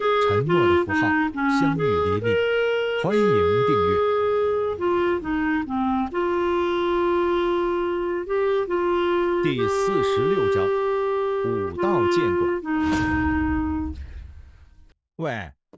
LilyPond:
\new Staff \with { instrumentName = "clarinet" } { \time 4/4 \tempo 4 = 138 gis'4 f'4 dis'4 cis'4 | gis'4 ais'2 gis'4~ | gis'2. f'4 | dis'4 c'4 f'2~ |
f'2. g'4 | f'2 g'2~ | g'2. f'4~ | f'4 dis'2. | }